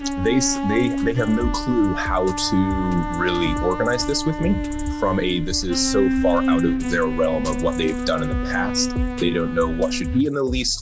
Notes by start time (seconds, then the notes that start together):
0.00 C#4
1.15 D4
5.68 C4
6.80 B3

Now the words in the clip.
they they they have no clue how to really organize this with me. From a this is so far out of their realm of what they've done in the past. They don't know what should be in the lease.